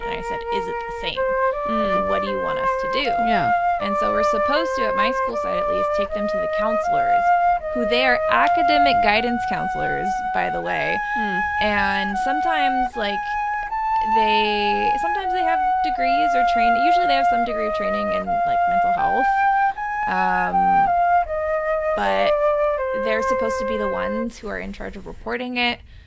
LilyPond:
\new Staff \with { instrumentName = "flute" } { \time 4/4 \tempo 4 = 79 ais'4. c''8 d''4 c''4 | f''4 d''4 c''4 d''4 | dis''4 f''4 dis''4 f''4 | fis''2 gis''2 |
fis''4 gis''4 a''4 gis''4 | fis''4 f''2 dis''4 | f''4 g''4 gis''4 g''8 f''8 | dis''4 d''4 c''2 | }